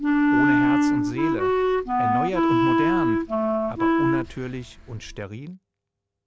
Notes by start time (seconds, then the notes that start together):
0.00 D4
1.14 E4
1.36 F#4
1.84 B3
2.32 E4
3.26 A3
3.76 E4